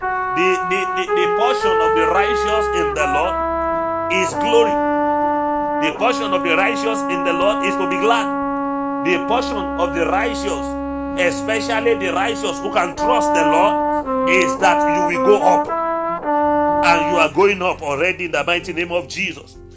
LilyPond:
\new Staff \with { instrumentName = "trombone" } { \time 4/4 \tempo 4 = 111 fis'2 gis'4 a'4 | gis'4. fis'8 e'2 | d'2. cis'4~ | cis'1~ |
cis'1~ | cis'1 | d'2 c'4 d'4 | c'8 d'8 e'4 d'2 | }